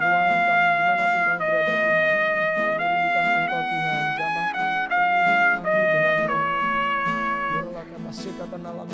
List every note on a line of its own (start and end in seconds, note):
0.00 1.39 F5
1.39 2.78 D#5
2.78 3.48 F5
3.48 4.17 F#5
4.18 4.52 G#5
4.53 4.88 F#5
4.89 5.59 F5
5.64 6.28 D#5
6.28 7.67 C#5